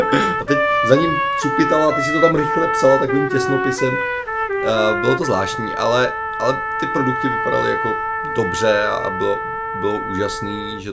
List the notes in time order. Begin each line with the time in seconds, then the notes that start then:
0.00 A4
0.47 D5
0.94 C#5
1.41 A4
1.89 E5
2.36 A4
3.07 G4
3.29 F#4
3.77 B4
4.26 A4
4.49 G4
4.75 F4
5.22 A4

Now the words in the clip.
a teď za ním cupitala, ty si to tam rychle psala takovým těsnopisem. Bylo to zvláštní, ale, ale ty produkty vypadaly jako dobře a bylo, bylo úžasný, že